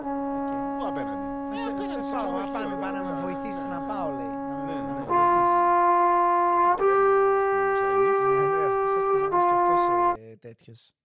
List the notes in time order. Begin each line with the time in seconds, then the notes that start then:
0.00 C#4
5.09 F4
6.79 G4
9.31 F4